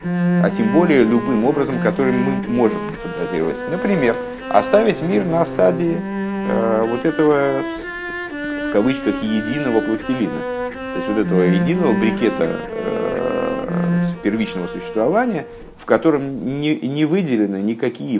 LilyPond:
\new Staff \with { instrumentName = "cello" } { \time 4/4 \tempo 4 = 123 f4 g4 gis4 dis8 f8 | g4 gis4 ais4 b4~ | b4 c'4 c2 | g2 c'8 d'8 e'4 |
f'4 d'4 cis'4 d'4~ | d'8 c'8 b4 c'4 f4 | g4 c'8 ais8 a4 c'4 | f4 ais2. | }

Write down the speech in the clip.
а тем более любым образом, которым мы можем фантазировать. Например, оставить мир на стадии э, вот этого, в кавычках, единого пластилина. То есть вот этого единого брикета э, первичного существования, в котором не, не выделены никакие